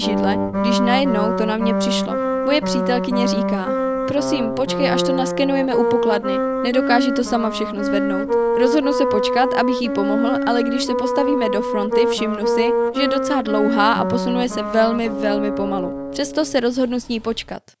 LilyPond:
\new Staff \with { instrumentName = "bassoon" } { \time 4/4 \tempo 4 = 116 g,4 g4 fis4 g4 | c'4 fis4 g4 c'4 | c4 f2 ais4 | c'4 cis'4 gis4 cis'4 |
ais4 b2 cis'4~ | cis'4 b2 ais8 gis8 | ais4 c'4 cis'4 fis4 | gis4 cis2. | }